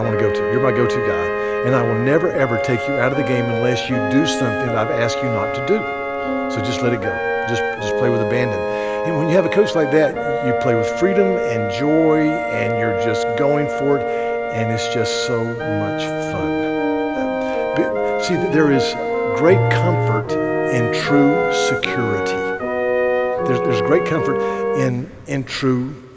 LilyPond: <<
  \new Staff \with { instrumentName = "trumpet" } { \time 4/4 \tempo 4 = 77 dis''2. f''4 | g''4 gis''4 f''2~ | f''4 g''4 gis''2~ | gis''8 g''8 f''2.~ |
f''1 | g''2. f''8 g''16 gis''16 | f''2 dis''4 f''4 | fis''4 dis''4 cis''2 | }
  \new Staff \with { instrumentName = "horn" } { \time 4/4 c''2. cis''4~ | cis''4 dis''4 cis''2~ | cis''2 c''2~ | c''4 d''2.~ |
d''1 | dis''4 ais'4 c''4. gis'8 | ais'4. gis'8 fis'4 gis'4 | ais'4 fis'4 gis'4 ais'4 | }
  \new Staff \with { instrumentName = "trombone" } { \time 4/4 gis'1 | ais'4 gis'2.~ | gis'4 ais'4 dis'2~ | dis'4 ais'2.~ |
ais'1~ | ais'4 dis'2.~ | dis'8 c'8 d'4 ais4 b4 | cis'4 b2 ais4 | }
  \new Staff \with { instrumentName = "tuba" } { \time 4/4 gis2. cis'4 | c'8 ais8 c'4 cis'2 | c'4 ais4 gis2~ | gis4 ais2.~ |
ais1 | dis4 dis'8 d'8 c'8 ais8 gis8 f8 | ais4 ais,4 dis4 gis4 | fis4 b4 f4 g4 | }
>>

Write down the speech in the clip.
want to go to. You're my go to guy. And I will never, ever take you out of the game unless you do something that I've asked you not to do. So just let it go. Just, just play with abandon. And when you have a coach like that, you play with freedom and joy, and you're just going for it, and it's just so much fun. See, there is great comfort in true security. There's, there's great comfort in, in true